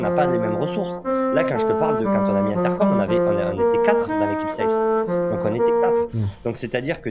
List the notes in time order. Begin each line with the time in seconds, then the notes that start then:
0.00 F3
1.03 C4
1.52 A3
2.03 G3
2.53 F3
2.78 G3
3.06 F3
3.56 A#3
4.06 D#4
4.57 A3
5.06 F3
5.57 A#3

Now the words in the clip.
n'a pas les mêmes ressources. Là, quand je te parle de quand on a mis Intercom, on, avait, on, était quatre dans l'équipe sales. Donc on était quatre. Hmm. Donc c'est-à-dire que